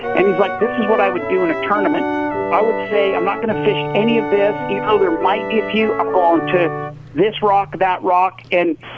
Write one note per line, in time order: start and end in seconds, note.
0.00 0.58 A#3
0.00 1.17 F#4
0.00 0.58 C#5
0.00 0.59 F#5
0.59 1.18 B3
0.59 1.14 B4
0.59 1.14 D5
1.14 1.73 C#4
1.14 1.73 E4
1.14 1.43 A4
1.14 1.72 E5
1.47 1.72 G4
1.72 2.31 D4
1.72 2.89 D4
1.72 2.30 F#4
1.72 2.30 F#5
2.30 2.88 G3
2.30 2.89 B4
2.30 3.45 E5
2.88 3.45 A3
2.88 3.46 C#4
2.88 4.62 A4
3.46 4.06 D3
3.46 5.77 D4
3.46 5.19 F#5
4.06 4.32 D4
4.32 4.59 C#4
4.59 4.87 B3
4.59 5.77 B4
4.93 5.17 A3
5.17 5.75 G3
5.17 6.06 E5
5.77 6.34 A3
5.77 6.35 C#4
5.77 6.93 A4
6.08 6.95 D5
6.34 6.92 D3
6.34 6.93 F#4